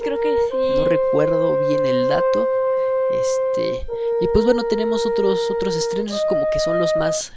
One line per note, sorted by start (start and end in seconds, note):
0.00 0.50 A#4
0.50 3.83 C5
3.88 6.10 A#4
6.10 7.21 D#5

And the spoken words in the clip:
creo que sí. No recuerdo bien el dato. Este, y pues bueno, tenemos otros otros estrenos como que son los más